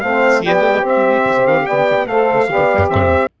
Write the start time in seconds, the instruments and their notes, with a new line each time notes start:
0.00 bassoon A3, saxophone C4, horn C5, trumpet F5
0.43 bassoon B3, saxophone G4, horn D5, trumpet G5
0.81 bassoon C4, horn C5
0.88 trumpet E5
1.47 trumpet F5
1.66 bassoon B3, horn D5, trumpet G5
2.06 bassoon A3, saxophone A4, horn C5, trumpet F5
2.46 bassoon B3, saxophone G4, horn D5
2.89 bassoon C4, horn C5, trumpet E5